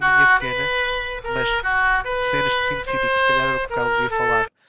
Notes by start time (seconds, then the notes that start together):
0.00 F#4
0.40 B4
1.24 A#4
1.63 F#4
2.04 B4
2.86 C5
3.69 A#4
4.10 A4